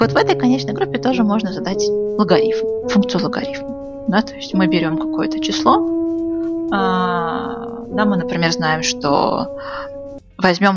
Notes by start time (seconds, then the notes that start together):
0.02 C#3
1.11 F#3
1.71 G#3
2.26 A3
2.83 B3
3.38 C#4
4.53 D#4
5.66 E4
6.76 A#3
7.91 B3
9.06 C#4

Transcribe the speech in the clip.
вот, в этой конечной группе тоже можно задать логарифм, функцию логарифма. Да, то есть мы берем какое-то число, да, мы, например, знаем, что возьмем,